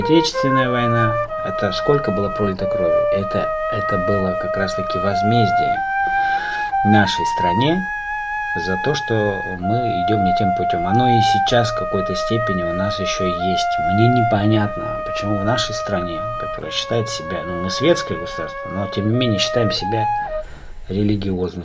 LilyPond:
\new Staff \with { instrumentName = "flute" } { \time 4/4 \tempo 4 = 94 ais'8 c''8 d''4 dis''2 | d''4 dis''2. | f''4 g''4 gis''8 g''8 ais''4 | gis''2. f''4~ |
f''4 g''4 dis''2~ | dis''4 f''4. dis''4.~ | dis''2 cis''2~ | cis''2 dis''4 gis''8. dis''16 | }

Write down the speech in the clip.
Отечественная война. Это сколько было пролито крови? Это, это было как раз-таки возмездие нашей стране за то, что мы идем не тем путем. Оно и сейчас в какой-то степени у нас еще есть. Мне непонятно, почему в нашей стране, которая считает себя, ну мы светское государство, но тем не менее считаем себя религиозной